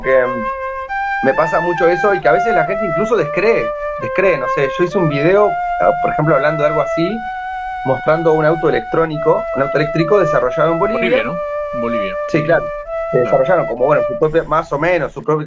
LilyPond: \new Staff \with { instrumentName = "flute" } { \time 4/4 \tempo 4 = 135 c''2 g''4 a''4 | g''4 f''4 e''4 d''4~ | d''4 c''2 d''8 e''8 | f''2 e''2 |
fis''1~ | fis''8 e''2 d''4 e''8~ | e''4 d''2.~ | d''4 e''2 d''4 | }